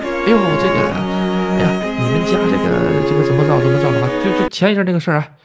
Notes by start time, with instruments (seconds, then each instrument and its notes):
0.00 cello A#3, viola C#4, violin F4 C#5
0.51 cello G#3
0.91 cello F#3, violin A#4 D#5
1.80 cello G#3, viola C4, violin G#4
2.70 cello C#3, viola F4, violin C#5
3.62 cello C#4
4.05 cello B3, viola D#4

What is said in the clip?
哎呦，这个，哎呀，你们家这个这个怎么着怎么着的哈？就就前一阵那个事儿啊，